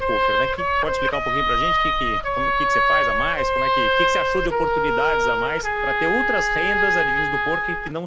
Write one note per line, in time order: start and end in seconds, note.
0.00 0.57 C5
0.57 0.85 C#5
0.86 1.12 C5
1.12 2.23 D#5
2.23 3.36 C#5
3.36 4.49 C5
4.50 5.63 A#4
5.63 7.89 G#4